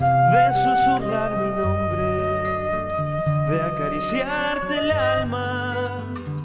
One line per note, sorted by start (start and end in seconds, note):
0.00 0.48 F5
0.48 0.99 F#5
0.99 4.27 D#5
4.27 4.73 C#5
4.73 5.24 D#5